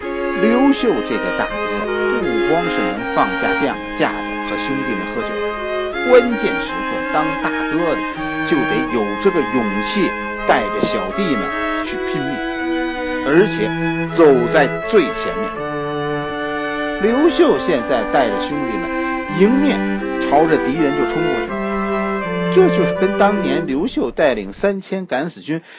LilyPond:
<<
  \new Staff \with { instrumentName = "violin" } { \time 4/4 \tempo 4 = 81 cis''4 dis''2 f''4 | g''4 gis''2 dis''4 | f''8 g''8 gis''2 g''4 | gis''2 dis''4 e''4 |
fis''2 gis''4 e''4~ | e''4 fis''2. | g''1 | f''4 e''4 d''2 | }
  \new Staff \with { instrumentName = "trumpet" } { \time 4/4 gis'4. ais'8 c''8 ais'8 gis'4 | ais'4 c''2. | gis'8 ais'8 c''4 ais'8 c''8 cis''4 | c''2. cis''4 |
b'1 | cis''4 d''2.~ | d''4 c''4~ c''16 b'8. g'4 | a'8 b'8 c''2 b'4 | }
  \new Staff \with { instrumentName = "viola" } { \time 4/4 f'4 dis'4 gis'8 fis'8 f'8 dis'8 | cis'4 dis'2 gis'8 fis'8 | f'8 dis'2.~ dis'8~ | dis'2 gis'2 |
fis'8 e'4 dis'8 e'4 gis'4 | a'1 | d'4 e'4 d'4 e'4 | f'4 g'4 a'4 g'8 f'8 | }
  \new Staff \with { instrumentName = "cello" } { \time 4/4 cis'4 c'4 gis4 cis'8 c'8 | ais4 gis2. | cis'4 c'8 cis'8 dis'4 dis4 | gis2. cis'8 dis'8 |
e'4 b4 e2 | a4 d4 d'4 c'4 | b4 c'4 g4 c'8 b8 | a4 g4 f4 g4 | }
>>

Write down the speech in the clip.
刘秀这个大哥不光是能放下架架子和兄弟们喝酒，关键时刻当大哥的就得有这个勇气，带着小弟们去拼命，而且走在最前面。刘秀现在带着兄弟们迎面朝着敌人就冲过去了。这就是跟当年刘秀带领三千敢死军